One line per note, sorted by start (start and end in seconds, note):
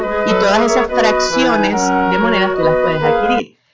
0.00 0.25 G#3
0.00 0.65 B4
0.00 0.42 D#5
0.07 0.25 G#4
0.25 0.48 F#3
0.25 0.47 A4
0.45 0.67 G#3
0.45 0.88 G#4
0.45 0.87 E5
0.66 0.88 A#3
0.66 0.87 C#5
0.87 1.29 B3
0.87 1.30 F#4
0.87 1.71 B4
0.87 1.30 D#5
1.29 1.71 E3
1.29 1.51 E4
1.29 1.71 G#5
1.51 1.72 D#4
1.71 2.56 F#3
1.71 2.15 C#4
1.71 2.56 A#4
1.71 2.13 F#5
2.14 2.98 F#4
2.14 2.54 C#5
2.54 2.99 B3
2.54 3.40 B4
2.54 2.96 D#5
2.98 3.20 A#3
2.98 3.40 G#4
2.98 3.40 F5
3.20 3.40 G#3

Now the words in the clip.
Y todas esas fracciones de monedas tú las puedes adquirir.